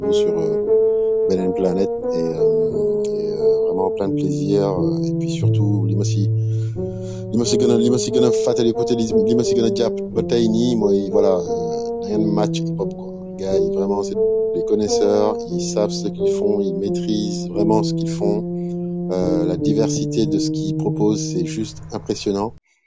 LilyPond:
\new Staff \with { instrumentName = "tuba" } { \time 4/4 \tempo 4 = 89 gis4 a4 ais4 b8 a8 | gis4 a4 d4 e4 | a,2 fis4 gis4 | a4 ais8 a8 g4 f4 |
g8 a8 ais4 e4 fis4 | g4 a4 ais4 f4 | g4 f4 e4 f4~ | f8 dis8 d4 dis2 | }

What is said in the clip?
vous sur euh, and Planet et, euh, euh, vraiment plein de plaisir. Et puis surtout li ma si li ma si gën a li ma si gën a a voilà euh, match hip hop quoi. Gars vraiment c'est les connaisseurs ils savent ce qu'ils font ils maîtrisent vraiment ce qu'ils font. Euh, la diversité de ce qu'ils proposent c'est juste impressionnant.